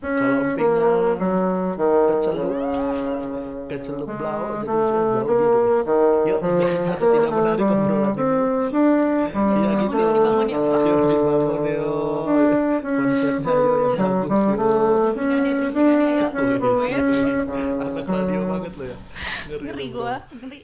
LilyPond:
\new Staff \with { instrumentName = "bassoon" } { \time 4/4 \tempo 4 = 103 cis'4 ais4 fis4 dis4 | cis2. gis4 | a4 ais4 dis4 f4 | ais8 a8 g4 c'4 d'4 |
g4 a4 d2~ | d4 d'4 cis'4 b4 | fis8 g8 a4 cis'4 d'4 | cis'8 b8 cis'4 cis4 fis4 | }